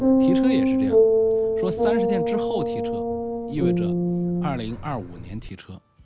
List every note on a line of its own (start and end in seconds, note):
0.00 0.89 C4
0.89 1.77 A3
1.77 3.57 A#3
3.59 4.49 F3